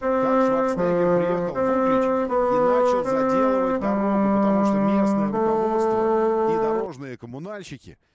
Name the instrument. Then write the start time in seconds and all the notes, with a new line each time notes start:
bassoon
0.01 C4
0.76 F3
1.54 C4
2.28 B3
3.04 C4
3.80 G3
5.31 A3